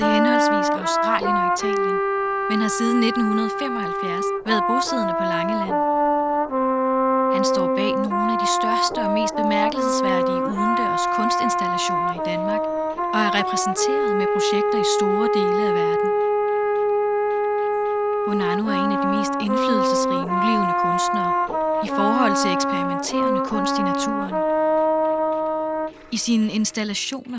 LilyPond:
\new Staff \with { instrumentName = "trombone" } { \time 4/4 \tempo 4 = 74 d'4 e'8 f'8 g'2~ | g'4. f'8 e'4 d'4 | c'2 f'4 dis'8 d'8 | c'4 f'2 dis'4 |
f'8 fis'8 gis'2.~ | gis'2. cis'4 | c'4 f'4. dis'8 cis'4~ | cis'8 c'8 cis'4 dis'2 | }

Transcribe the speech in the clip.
i henholdsvis Australien og Italien, men har siden 1975 været bosiddende på Langeland. Han står bag nogle af de største og mest bemærkelsesværdige udendørs kunstinstallationer i Danmark og er repræsenteret med projekter i store dele af verden. Bonanno er en af de mest indflydelsesrige nulevende kunstnere i forhold til eksperimenterende kunst i naturen– i sine installationer